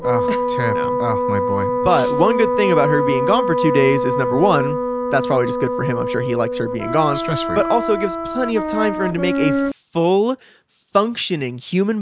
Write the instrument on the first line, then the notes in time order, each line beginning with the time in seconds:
bassoon
0.00 B3
6.77 E4
8.53 D#4
9.16 C#4